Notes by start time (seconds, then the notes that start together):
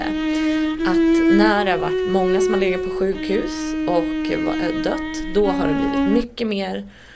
0.00 D#4
0.79 E4
1.53 F#4
3.14 D#4
5.43 C#4